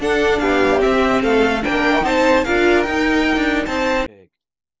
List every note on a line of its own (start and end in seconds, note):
0.00 0.41 D4
0.00 0.78 D4
0.00 0.41 A4
0.00 0.38 F#5
0.38 0.82 B3
0.38 1.22 G4
0.38 0.79 F5
0.78 1.59 C4
0.78 1.23 C4
0.78 1.22 E5
1.22 1.64 A3
1.22 1.62 A4
1.22 1.63 F5
1.62 2.03 A#3
1.62 2.02 D4
1.62 2.04 A#4
1.62 2.05 G5
2.03 2.43 C4
2.03 2.43 D#4
2.03 2.44 C5
2.03 2.44 A5
2.44 2.86 D4
2.44 2.85 F4
2.44 3.66 A#4
2.44 2.83 F5
2.83 4.07 D#4
2.83 3.35 D#4
2.83 3.64 G5
3.35 3.66 D4
3.65 4.07 C4
3.65 4.07 C5
3.65 4.06 A5